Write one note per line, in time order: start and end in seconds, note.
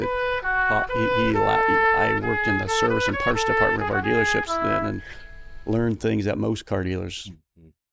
0.00 0.42 B4
0.42 0.87 F#4
0.89 1.33 B4
1.34 2.21 A4
2.21 2.66 G#4
2.67 2.89 A4
2.89 3.11 B4
3.12 3.34 C#5
3.34 3.78 A4
3.79 3.90 G#4
3.92 4.02 F#4
4.02 4.46 G#4
4.46 4.91 E4